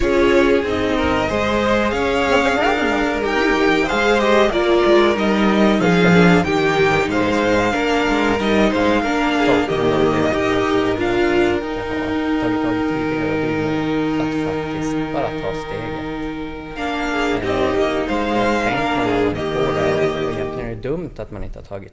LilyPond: <<
  \new Staff \with { instrumentName = "violin" } { \time 4/4 \tempo 4 = 93 cis''4 dis''2 f''4~ | f''4 g''4 f''8 dis''8 d''4 | dis''4 f''4 g''4 f''4~ | f''4 dis''8 f''4. dis''4~ |
dis''4 f''4 g''2~ | g''1~ | g''2 f''4 dis''4 | f''2 dis''2 | }
  \new Staff \with { instrumentName = "violin" } { \time 4/4 gis'4. ais'8 c''4 cis''4 | ais'2 c''4 ais'4~ | ais'4 gis'4 g'4 c''4 | ais'4. c''8 ais'8 gis'8 g'4 |
ais'1~ | ais'1~ | ais'2~ ais'8 gis'8 g'4 | c''4 ais'8 gis'8 g'2 | }
  \new Staff \with { instrumentName = "viola" } { \time 4/4 f'4 dis'4 gis'2~ | gis'4 g'4 gis'8 g'8 f'4 | dis'4. d'8 dis'2 | d'4 dis'4 d'4 ais4 |
g'4 f'4 dis'2~ | dis'1~ | dis'2 d'4 dis'4~ | dis'4 d'4 ais2 | }
  \new Staff \with { instrumentName = "cello" } { \time 4/4 cis'4 c'4 gis4 cis'4 | d'4 dis'4 gis4 ais8 gis8 | g4 f4 dis4 gis4 | ais8 gis8 g8 gis8 ais4 dis4 |
dis'4 d'4 dis'2 | dis1~ | dis2 ais4 c'8 ais8 | gis4 ais4 dis2 | }
>>